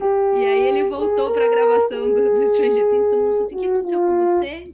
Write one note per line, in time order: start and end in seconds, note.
0.00 0.94 G4
0.97 1.26 G#4
1.26 1.90 A#4
1.92 3.51 G#4
3.52 3.83 F#4
3.83 4.47 F4